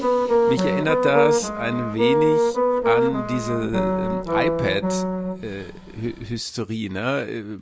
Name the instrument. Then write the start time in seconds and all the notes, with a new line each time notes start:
bassoon
0.00 B3
0.28 A#3
0.56 F#3
0.86 B3
1.12 A#3
1.41 G#3
1.97 A#3
2.53 B3
2.83 A#3
3.12 G#3
3.72 F#3
4.25 E3
4.81 F#3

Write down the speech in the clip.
Mich erinnert das ein wenig an diese ähm, iPad äh, Hysterie, ne?